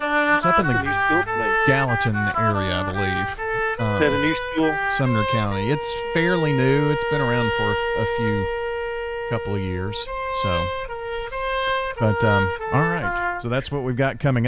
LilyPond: \new Staff \with { instrumentName = "oboe" } { \time 4/4 \tempo 4 = 143 d'4 e'8 fis'8 g'4 a'4~ | a'8 g'8 fis'8 e'8 d'4 g'4 | a'4 b'2 g'4 | c''4 ais'2.~ |
ais'1~ | ais'1 | c''2 ais'4 c''4~ | c''8 ais'4. a'4 f'4 | }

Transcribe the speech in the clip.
it's up in the new school to me. Gallatin area, I believe. Is that a Um, new school? Sumner County. It's fairly new. It's been around for a few couple of years. So, but um, all right. So that's what we've got coming